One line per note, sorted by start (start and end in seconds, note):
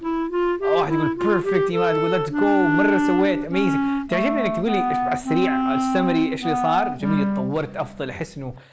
0.00 0.29 E4
0.29 0.58 F4
0.59 0.86 G4
0.86 1.15 E4
1.15 1.42 F4
1.42 1.71 G4
1.71 2.29 A4
2.29 3.46 D4
3.48 4.06 C#4
4.06 4.63 A3
4.63 5.22 B3
5.22 6.39 C4
6.39 6.97 B3
6.97 7.55 G3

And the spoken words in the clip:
واحد يقول perfect إيمان تقول let's go مرة sweet. amazing تعجبني إنك تقول لي إيش على السريع السمري إيش اللي صار؟ جميل. اتطورت. أفضل. أحس إنه